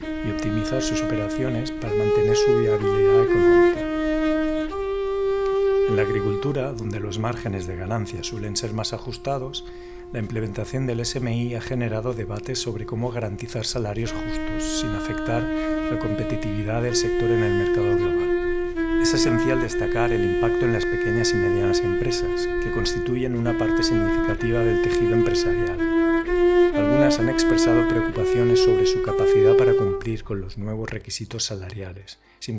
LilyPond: \new Staff \with { instrumentName = "viola" } { \time 4/4 \tempo 4 = 64 dis'2 gis'4 g'8 f'8 | dis'4 g'2 f'4~ | f'1~ | f'2. dis'4~ |
dis'2 f'2 | e'4 f'2.~ | f'4 e'4 f'4. e'8 | f'8 d'8 e'4 fis'4 g'4 | }